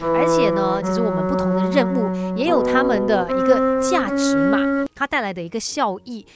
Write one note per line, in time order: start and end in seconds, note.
0.00 0.81 E3
0.81 2.43 F#3
2.44 3.25 B2
3.27 4.05 C4
4.05 4.86 C#4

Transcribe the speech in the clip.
而且呢，其实我们不同的任务也有他们的一个价值嘛，它带来的一个效益。